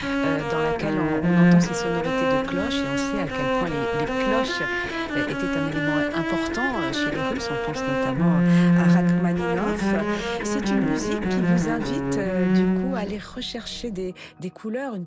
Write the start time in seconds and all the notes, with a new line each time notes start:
0.01 C#4
0.39 A#3
0.82 D#3
1.22 F3
1.65 A#3
2.04 C4
2.45 C#4
3.29 C4
3.67 A#3
4.07 C4
4.47 F4
4.90 E4
5.09 D4
5.31 C#4
5.72 D4
6.11 E4
6.53 F4
6.74 E4
6.93 D4
7.15 C4
7.36 A#3
7.74 C4
8.16 F3
9.37 A#3
9.58 G#3
9.80 G3
9.99 G#3
10.19 A#3
10.42 G#3
10.63 G3
10.82 D#3
11.01 G#3
11.24 F#3
11.41 F3
11.60 D#3
11.83 C#3
12.24 F#3